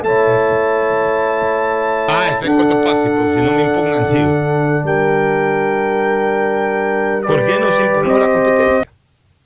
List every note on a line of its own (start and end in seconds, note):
0.00 2.40 A3
0.00 2.42 E4
0.00 2.45 C#5
0.00 2.43 A5
2.42 7.22 D4
2.42 4.04 D4
2.42 4.84 A4
2.42 4.86 F#5
4.04 4.83 D3
4.83 8.03 G3
4.83 7.24 A#4
4.83 7.22 G5
7.22 8.83 G4
7.22 8.04 B4
7.22 8.02 D5
8.04 8.83 C4
8.04 8.83 C5
8.04 8.83 D#5